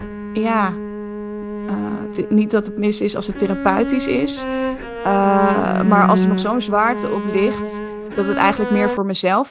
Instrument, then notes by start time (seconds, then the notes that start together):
cello
0.00 G#3
3.35 C#4
4.36 C4
4.81 A#3
5.22 G#3
5.63 F#3
6.44 G#3
8.14 C#4
8.56 B3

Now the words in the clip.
Ja. Uh, niet dat het mis is als het therapeutisch is. Uh, maar als er nog zo'n zwaarte op ligt, dat het eigenlijk meer voor mezelf